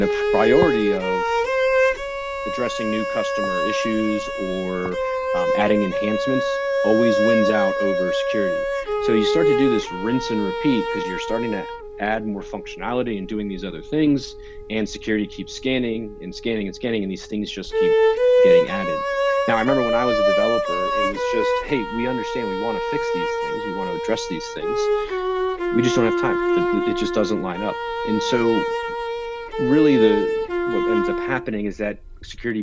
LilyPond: \new Staff \with { instrumentName = "violin" } { \time 4/4 \tempo 4 = 61 gis'4 ais'8 c''8 cis''2~ | cis''4 c''4 cis''2~ | cis''4 gis'4 ais'2 | gis'1~ |
gis'2 a'8 b'8 cis''4 | d''4 cis''8 b'8 ais'2~ | ais'4 gis'8 fis'8 f'2 | ais'2 a'4 f'4 | }